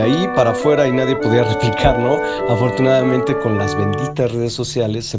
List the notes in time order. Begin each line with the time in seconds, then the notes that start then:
0.00 B3 F#4 B4 D5
0.59 C#4 E4 E5
0.89 A4
1.18 D4 F#5
1.50 C#4
1.78 B3 B4
2.06 A3
2.37 G3 E5
2.97 A3 C#4 A4
3.26 D5
3.56 D3 F#4